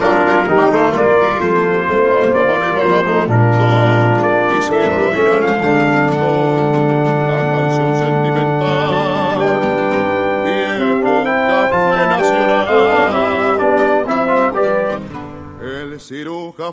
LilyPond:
<<
  \new Staff \with { instrumentName = "trumpet" } { \time 4/4 \tempo 4 = 128 ais'4. c''8 d''4 c''4~ | c''4 d''4 c''4 ais'4~ | ais'4 d''4 e''4. f''8~ | f''4 fis''2.~ |
fis''2. a''4 | g''2. e''8 f''8 | g''4 a''4 g''4 f''4 | e''4 d''4 e''4 d''4 | }
  \new Staff \with { instrumentName = "horn" } { \time 4/4 f'4 g'8 a'8 ais'4 a'4 | c''4. ais'4 a'8 f'4~ | f'2 ais'4 a'4~ | a'1~ |
a'1 | b'2. g'4 | c''2 b'4 a'4 | g'2 c''4 b'4 | }
  \new Staff \with { instrumentName = "trombone" } { \time 4/4 d'4 dis'4 f'2~ | f'2~ f'8 dis'8 d'4~ | d'2. cis'4 | d'1~ |
d'1~ | d'2. c'8 d'8 | e'4 f'8 e'8 d'4 c'8 d'8 | e'4 d'4 e'8 f'8 g'4 | }
  \new Staff \with { instrumentName = "tuba" } { \time 4/4 ais4 dis4 ais4 f4 | a4 ais4 f4 ais,4~ | ais,4 ais4 a8 g8 a4 | d1~ |
d2. fis4 | g2. c'4~ | c'4 f4 g4 a8 b8 | c'4 b4 c'4 g4 | }
>>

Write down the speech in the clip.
Gardel y Magaldi, mano y vagabundo, hicieron oír al mundo la canción sentimental, viejo café nacional. El ciruja